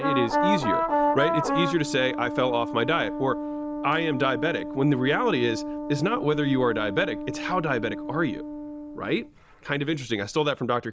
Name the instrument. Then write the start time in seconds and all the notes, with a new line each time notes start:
trombone
0.00 C#4
0.31 D4
0.62 E4
0.89 D4
1.16 E4
1.46 C#4
1.74 D4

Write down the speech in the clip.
It is easier, right? It's easier to say, I fell off my diet or I am diabetic when the reality is, it's not whether you are diabetic, it's how diabetic are you, right? Kind of interesting. I stole that from Dr.